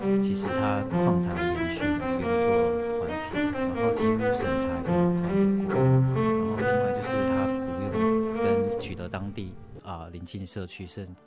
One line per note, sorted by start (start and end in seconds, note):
0.00 0.44 G3
0.47 0.91 C4
0.91 1.35 F3
1.36 1.55 F4
1.55 1.77 E4
1.80 2.00 D4
2.00 2.22 C4
2.22 3.09 A#3
3.09 3.30 D#4
3.34 3.53 D4
3.53 3.74 C4
3.74 3.96 A#3
3.99 4.18 A3
4.18 4.40 B3
4.42 4.85 C4
4.86 5.27 F3
5.27 5.71 G3
5.74 6.15 C3
6.15 6.59 A3
6.60 7.04 B3
7.05 7.92 C4
7.93 8.35 A3
8.35 8.78 A#3